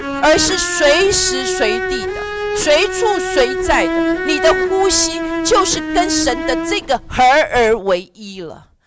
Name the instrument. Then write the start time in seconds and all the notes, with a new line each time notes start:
cello
0.00 C#4
0.24 D#4
0.52 F4
1.05 F#4
2.08 G#4
2.63 F#4
3.65 E4
4.15 F#4
4.67 E4
5.75 D#4
6.26 E4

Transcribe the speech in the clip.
而是随时随地的、随处随在的，你的呼吸就是跟神的这个合而为一了。